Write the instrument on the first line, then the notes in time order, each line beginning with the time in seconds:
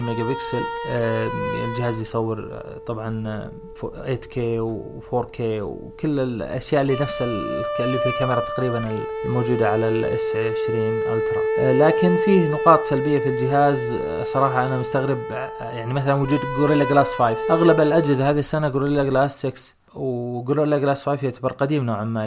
violin
0.00 A#4
1.01 B4
1.99 A4
6.89 D5
8.87 A4
16.23 B4
17.22 A4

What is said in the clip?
ميجا بكسل آه الجهاز يصور آه، طبعا 8K و 4K وكل الأشياء اللي نفس اللي في الكاميرا تقريبا الموجودة على ال S20 Ultra آه، لكن فيه نقاط سلبية في الجهاز آه، صراحة أنا مستغرب آه، يعني مثلا وجود Gorilla Glass 5 أغلب الأجهزة هذه السنة Gorilla Glass 6 و Gorilla Glass 5 يعتبر قديم نوعا ما.